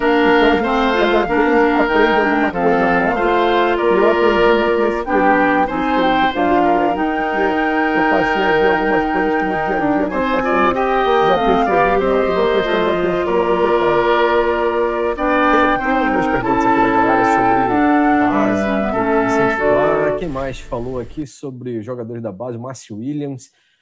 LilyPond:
<<
  \new Staff \with { instrumentName = "flute" } { \time 4/4 \tempo 4 = 95 f''2. g''4 | f''2 d''2 | g''4 gis''8 g''8 f''4 g''4~ | g''1 |
gis''4 g''4 f''4 dis''4~ | dis''4 d''2. | g''2 a''4 g''4 | fis''4 e''2 d''4 | }
  \new Staff \with { instrumentName = "oboe" } { \time 4/4 ais'4 c''4 ais'2 | a'4 c''4 ais'2 | g'4 c''4. ais'4.~ | ais'1 |
c''8 d''8 dis''4. d''8 c''4~ | c''4 ais'2. | d''4 c''8 ais'8 a'2~ | a'4 b'4 a'2 | }
  \new Staff \with { instrumentName = "clarinet" } { \time 4/4 d'4 c'8 f'8 d'4 dis'8 d'8 | c'4 f'2. | d'4 dis'4 f'4 dis'4~ | dis'1~ |
dis'8 f'8 g'4 c'8 g'4. | f'1 | d'4 dis'4 e'2 | d'4. cis'16 b16 cis'4 fis'4 | }
  \new Staff \with { instrumentName = "bassoon" } { \time 4/4 ais4 a4 ais4 dis4 | f4 a4 ais2 | b4 c'4 d'4 dis'4~ | dis'4 dis2 dis'8 d'8 |
c'4. ais8 a8 b8 c'8 ais8 | a8 f8 ais2. | b4 c'4 cis'2 | d'4 g4 a4 d4 | }
>>